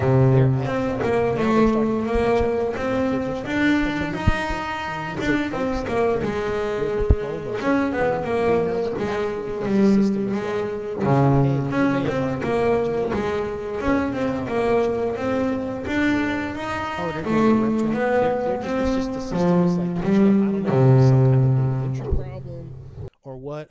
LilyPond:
\new Staff \with { instrumentName = "double bass" } { \time 4/4 \tempo 4 = 87 c4 c'8 ais8 a4 ais4 | c'4 d'4 dis'4. d'8 | c'8 ais8 gis2 cis'8 b8 | ais4 gis4 g4 gis4 |
cis4 cis'8 c'8 ais4 gis4 | cis'8 c'8 ais4 c'4 d'4 | dis'4 a4 b4 c'4 | f4 g4 c2 | }